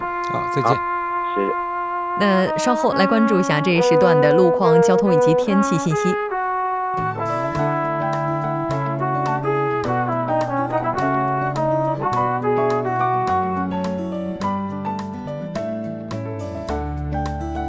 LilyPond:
\new Staff \with { instrumentName = "trombone" } { \time 4/4 \tempo 4 = 140 f'1~ | f'4.~ f'16 dis'4 cis'4~ cis'16~ | cis'8. b2 ais4 b16~ | b8. cis'4 gis'4 fis'4~ fis'16~ |
fis'8. e'2.~ e'16~ | e'4 fis'4 gis'4 fis'8 e'8 | dis'8 cis'8 dis'16 e'16 fis'4. dis'4 | fis'4 gis'4 fis'2 | }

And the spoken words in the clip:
好，再见。谢谢。那稍后来关注一下这一时段的路况、交通以及天气信息。